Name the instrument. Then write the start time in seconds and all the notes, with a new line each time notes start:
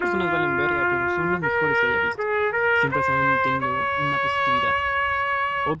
trumpet
0.00 F4
1.42 A#4
2.18 G#4
2.52 A#4
2.91 C5
3.60 C#5